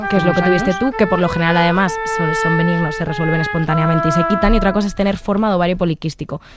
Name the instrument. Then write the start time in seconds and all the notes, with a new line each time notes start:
oboe
0.00 G4
0.91 A4
1.23 B4
1.85 A4
3.06 G#4
3.66 E4